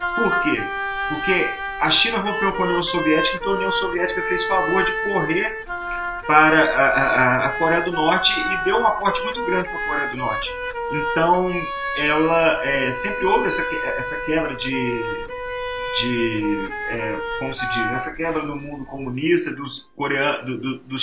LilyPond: \new Staff \with { instrumentName = "oboe" } { \time 4/4 \tempo 4 = 106 f'4 g'2. | a'8 ais'8 c''4 ais'4 a'4~ | a'2 f'4 ais'4 | fis'4 gis'4 fis'2 |
b'8 ais'8 gis'4 cis''8 b'8 ais'4 | cis''2 b'2~ | b'2 ais'4 b'4~ | b'4 ais'8 gis'8 ais'4 fis'4 | }